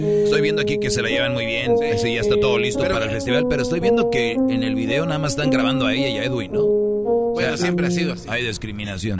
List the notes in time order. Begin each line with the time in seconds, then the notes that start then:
0.00 G#3
1.10 C#4
1.66 A#3
2.19 G#3
2.73 C#4
3.27 B3
3.81 A#3
4.34 C4
4.87 C#4
5.43 C4
5.96 C#4
6.51 G#3
7.05 A#3
7.58 F3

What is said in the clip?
Estoy viendo aquí que se la llevan muy bien. Ese ya está todo listo Pero- para el festival, pero estoy viendo que en el video nada más están grabando a ella y a Edwin, ¿no? O Bueno, sea, siempre ha sido así. Hay discriminación.